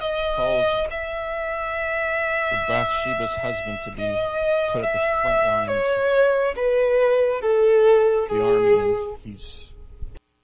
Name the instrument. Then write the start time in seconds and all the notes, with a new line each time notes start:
violin
0.00 D#5
0.90 E5
3.98 D#5
4.82 E5
5.67 C#5
6.56 B4
7.41 A4
8.28 G#4